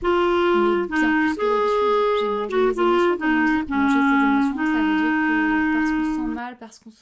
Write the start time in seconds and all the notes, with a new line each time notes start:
0.02 F4
0.88 D#4
1.36 G#4
2.49 F#4
2.75 F4
3.17 D#4
3.68 C#4
4.54 D#4